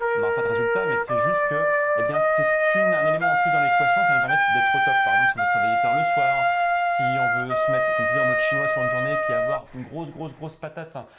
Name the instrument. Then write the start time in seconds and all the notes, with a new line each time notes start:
trumpet
0.00 A#4
1.08 D5
2.12 D#5
3.20 F5
4.28 G5
5.36 F5
7.49 D#5